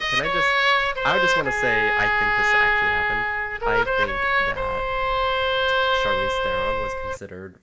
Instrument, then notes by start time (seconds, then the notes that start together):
oboe
0.00 D#5
0.23 C#5
0.95 C5
1.44 G#4
3.61 A#4
3.85 C5
4.07 C#5
4.55 C5